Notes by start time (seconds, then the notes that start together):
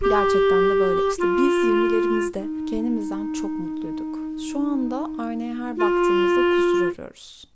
0.01 G4
1.17 F4
2.31 D#4
5.77 F4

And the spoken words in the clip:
Gerçekten de böyle. İşte biz 20'lerimizde kendimizden çok mutluyduk. Şu anda aynaya her baktığımızda kusur arıyoruz.